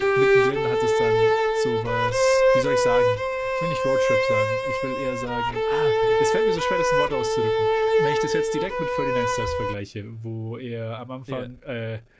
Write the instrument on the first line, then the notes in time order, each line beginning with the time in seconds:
violin
0.00 G4
0.53 A4
1.85 B4
2.11 C5
2.64 B4
3.17 C5
5.26 A#4
5.54 A4
6.57 B4
7.10 A4
8.69 B4